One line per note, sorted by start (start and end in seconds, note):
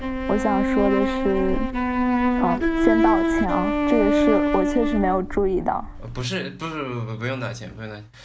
0.00 1.73 C4
1.73 2.60 B3
2.60 3.47 E4
3.47 5.21 D4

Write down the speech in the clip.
我想说的是，嗯，先道歉啊，这个是我确实没有注意到。呃不是，不是，不不不用道歉，不用道歉，